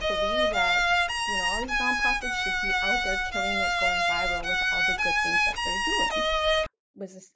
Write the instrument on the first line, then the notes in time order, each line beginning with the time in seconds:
violin
0.00 D#5
0.53 F5
1.08 A#5
1.68 G#5
2.21 F#5
3.31 F5
4.43 F#5
4.98 G#5
5.56 A#5
6.10 D#5